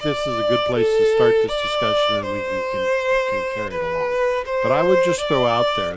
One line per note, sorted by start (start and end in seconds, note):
0.00 0.74 D5
0.74 1.48 A4
1.48 2.22 D5
2.22 3.70 C5
3.70 4.44 B4
4.45 5.17 C5
5.17 5.91 D5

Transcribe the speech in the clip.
this is a good place to start this discussion, and we can can, can carry it along. But I would just throw out there